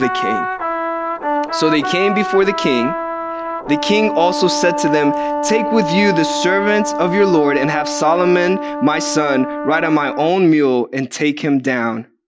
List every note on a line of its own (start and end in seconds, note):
0.00 0.60 F#4
0.60 1.20 E4
1.21 1.48 D4
1.48 1.78 E4
1.81 2.42 F#4
2.42 3.64 E4
3.67 10.32 D4